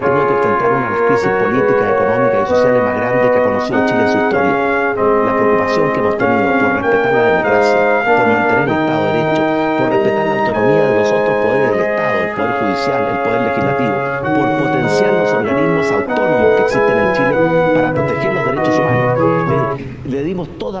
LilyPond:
<<
  \new Staff \with { instrumentName = "trumpet" } { \time 4/4 \tempo 4 = 97 cis''1 | dis''2 fis''4 f''4 | dis''2 f''4 g''4 | f''2 g''2 |
ais''4 gis''2 dis''4 | f''2. fis''4~ | fis''4 e''4 fis''4 gis''4 | fis''4 e''4 dis''4 cis''4 | }
  \new Staff \with { instrumentName = "horn" } { \time 4/4 gis'4 ais'4. b'8 cis''4 | b'2 gis'2~ | gis'2. ais'4 | c''4 ais'2.~ |
ais'4 c''2. | cis''1 | c''4 gis'4 b'2~ | b'4. ais'8 b'4. ais'16 gis'16 | }
  \new Staff \with { instrumentName = "trombone" } { \time 4/4 f'2 fis'2~ | fis'2 dis'4 cis'4 | c'2 cis'4. dis'8~ | dis'4 d'4 dis'2~ |
dis'2. gis'4~ | gis'2. fis'4 | dis'4 cis'4 dis'4 e'4 | b4 e'4 fis'4 gis'8 e'8 | }
  \new Staff \with { instrumentName = "tuba" } { \time 4/4 cis'4 ais4 fis8 gis8 ais4 | b2 c'4 cis'4 | gis2 cis'8 c'8 ais4 | gis4 ais4 dis4 dis'4 |
g4 gis2. | cis'2 cis4 dis4 | gis4 cis'4 b8 a8 gis8 fis8 | e8 dis8 cis4 dis8 b,8 e8 cis8 | }
>>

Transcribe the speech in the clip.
tenido que enfrentar una de las crisis políticas, económicas y sociales más grandes que ha conocido Chile en su historia, la preocupación que hemos tenido por respetar la democracia, por mantener el Estado de Derecho, por respetar la autonomía de los otros poderes del Estado, el Poder Judicial, el Poder Legislativo, por potenciar los organismos autónomos que existen en Chile para proteger los derechos humanos. Le, dimos todas